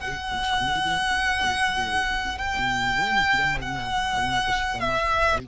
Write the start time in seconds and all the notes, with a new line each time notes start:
0.00 F#5
2.38 G5
3.61 F#5
4.79 E5